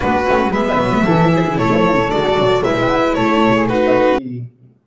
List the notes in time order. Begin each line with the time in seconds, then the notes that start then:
0.00 B3 D4 F#4 B4
0.26 A3 C#4
0.51 G#3 B3 B4 E5
0.78 F#3
1.04 E3 E4 A4
1.31 G#4
1.57 A3 A4 C#5
2.10 G#3 F#4 D5
2.36 F#3
2.64 G#3 E4 B4 E5
3.13 A3 A4 C#5
3.55 G#4
3.68 D#4 F#4 B4